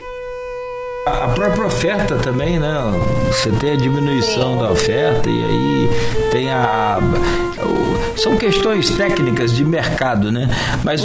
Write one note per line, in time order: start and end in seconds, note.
0.00 2.90 B4
2.90 3.49 C5
3.49 4.65 A#4
4.66 5.24 A4
5.24 6.11 A#4
6.13 6.42 A4
6.42 6.97 A#4
6.97 7.55 F4
7.56 8.14 A#4
8.16 8.43 A4
8.43 8.72 G4
8.72 9.88 F4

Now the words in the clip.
A própria oferta também, né? Você tem a diminuição Sim. da oferta e aí tem a, são questões técnicas de mercado, né? Mas